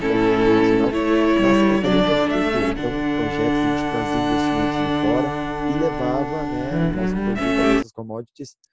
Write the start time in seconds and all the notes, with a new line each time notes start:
0.00 A2 C#4 E4 A4
0.89 A3 E4 A4 C#5
1.38 G3
1.81 F#3 D4 D5
2.09 D3
2.28 A3 E5
2.54 C#4
2.75 D3 D4 F#5
6.70 E3
6.94 F#3
7.14 G3
7.34 A3 C#4 E5
7.61 G4